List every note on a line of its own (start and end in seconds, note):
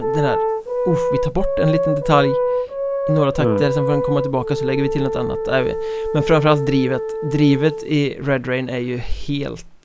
0.00 0.64 A4
0.66 1.32 B4
1.36 2.01 C#5
2.01 2.67 B4
2.68 3.33 C#5
3.33 4.33 B4
4.34 7.97 A4